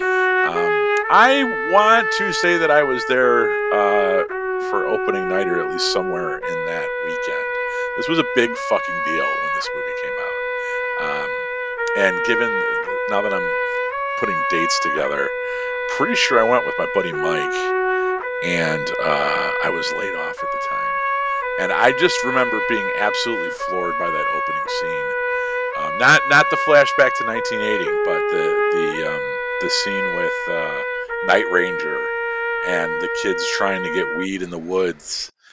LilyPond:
\new Staff \with { instrumentName = "trumpet" } { \time 4/4 \tempo 4 = 56 fis'8 gis'8 a'2 gis'4 | fis'2 b'2 | cis''4 b'2 ais'4 | b'4 cis''4 b'2 |
fis'4 b'2 cis''4 | b'2 cis''4 b'4 | cis''4. b'8 gis'4 b'4~ | b'4 ais'2. | }